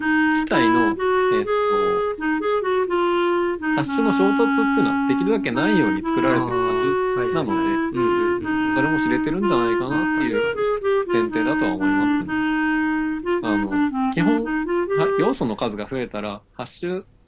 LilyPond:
\new Staff \with { instrumentName = "clarinet" } { \time 4/4 \tempo 4 = 125 dis'4 e'4 fis'4 gis'4~ | gis'8 dis'8 gis'8 fis'8 f'4. dis'8 | cis'2.~ cis'8 dis'8~ | dis'8 e'4 fis'2 e'8~ |
e'8 f'4 dis'2 f'8~ | f'8 dis'4 ais'8 gis'8 g'8 f'8 dis'8~ | dis'8 d'4 dis'2 f'8 | dis'8 d'8 c'8 d'8 dis'8 f'8 g'4 | }